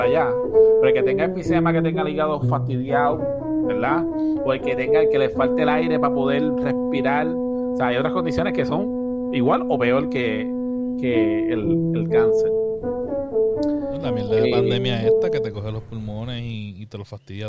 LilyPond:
\new Staff \with { instrumentName = "tuba" } { \time 4/4 \tempo 4 = 124 b4 a4 g8 fis8 e4 | fis4 b,4 b8 cis'8 dis'8 b8 | e'8 dis'8 cis'8 b8 a4 b4~ | b1~ |
b1~ | b2. e'4 | e4 a4. b8 cis'8 a8 | d'8 cis'8 b8 a8 g4 a4 | }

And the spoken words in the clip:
allá pero el que tenga enfisema, que tenga el hígado fastidiado, ¿verdad? O el que tenga, el que le falte el aire para poder respirar. O sea, hay otras condiciones que son igual o peor que, el, cáncer. la mierda de eh, pandemia esta que te coge los pulmones y, te los fastidia